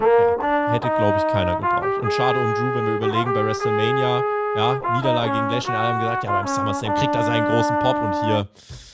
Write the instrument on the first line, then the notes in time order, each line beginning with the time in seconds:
trombone
0.00 A#3
0.41 D4
0.82 D#4
1.62 F4
1.81 G4
2.03 G#4
3.01 G4
3.13 F4
3.25 G4
3.59 G#4
4.83 F4
5.02 D#4
5.24 C#4
5.65 F#4
6.28 F4
6.43 C#4
6.86 D4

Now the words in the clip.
ja, hätte, glaube ich, keiner gebraucht. Und schade um Drew, wenn wir überlegen, bei WrestleMania, ja, Niederlage gegen Lashley, alle haben gesagt, ja, beim SummerSlam kriegt er seinen großen Pop und hier,